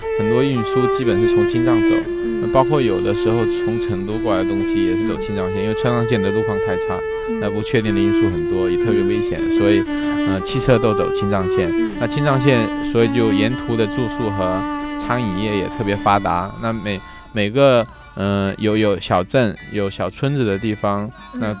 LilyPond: \new Staff \with { instrumentName = "viola" } { \time 4/4 \tempo 4 = 117 a'4 g'4 f'4 e'4 | f'1 | e'2 a'2~ | a'2.~ a'16 e'8.~ |
e'16 f'2 e'4 d'8.~ | d'16 g'2 fis'8 e'8 d'8.~ | d'4~ d'16 cis'4 d'4.~ d'16~ | d'1 | }